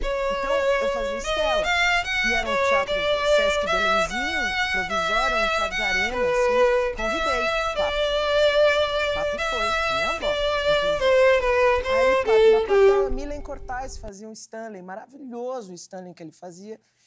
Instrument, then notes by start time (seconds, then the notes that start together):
violin
0.02 C#5
1.24 D#5
1.64 F5
2.04 F#5
2.45 C#5
2.87 D5
3.66 E5
4.10 F#5
4.89 E5
5.71 F#5
6.12 B4
6.98 E5
7.75 D5
9.37 E5
10.21 D5
10.99 C5
11.40 B4
11.84 C5
12.25 A4
12.68 G4